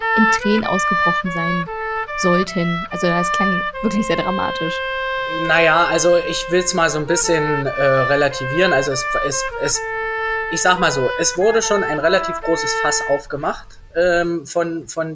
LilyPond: \new Staff \with { instrumentName = "oboe" } { \time 4/4 \tempo 4 = 145 a'4 b'8 d''4. cis''4 | a'4 d''4 e''4 d''4~ | d''4 c''2.~ | c''1~ |
c''4 ais'8 a'4 d''4. | c''4. d''4 c''8 ais'8 a'8~ | a'2 b'4. gis'8 | a'4 e'4 a'2 | }